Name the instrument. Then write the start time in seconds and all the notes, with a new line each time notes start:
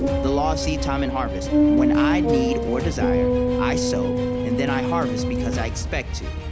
tuba
0.00 C#4
1.50 D4
2.23 A#3
3.00 B3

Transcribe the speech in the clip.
the law of seed time and harvest. When I need or desire, I sow, and then I harvest because I expect to.